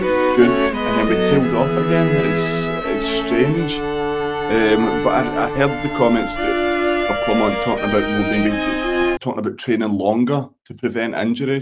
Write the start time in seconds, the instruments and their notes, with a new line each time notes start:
0.00 cello B3, viola D#4, violin F#4 B4
0.36 cello A3, viola C#4, violin C#5
0.71 cello G#3, viola B3, violin B4 D#5
1.06 cello F#3, violin A4
1.41 cello E3, violin G#4 E5
2.81 cello A3, viola C#4, violin A4
3.54 cello D3, viola D4, violin F#5
5.65 violin F5
6.35 cello D4, viola F4, violin D5
7.07 cello A#3, viola A#4
7.76 cello D#4, violin D#5 G5
8.47 cello C4, viola D#4, violin G#5
8.83 viola F4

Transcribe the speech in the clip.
good. And then we tailed off again. It's it's strange. Um, but I, I, heard the comments that of Clement talking about we'll be talking about training longer to prevent injury.